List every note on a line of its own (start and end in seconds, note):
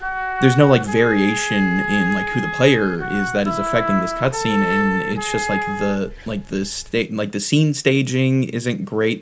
0.00 0.86 F#4
0.86 2.98 G#4
2.98 3.41 F#4
3.44 4.30 E4
4.31 5.15 A4
5.15 6.01 G#4